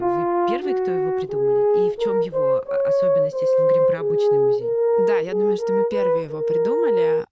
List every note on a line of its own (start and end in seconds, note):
0.00 0.62 F4
0.62 1.28 F#4
1.29 1.95 G#4
1.98 2.30 A#4
2.32 2.65 C5
2.65 3.31 C#5
3.31 3.97 C5
3.98 4.60 G#4
4.60 5.26 A#4
5.27 5.58 G#4
5.58 5.91 A#4
5.91 6.24 B4
6.29 7.25 A#4